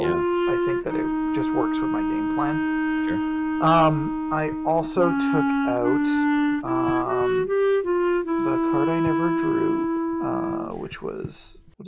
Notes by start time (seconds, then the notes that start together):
0.00 F4
0.86 D#4
4.96 C#4
5.80 D4
6.63 E4
7.05 F#4
7.46 G4
7.83 F4
8.24 E4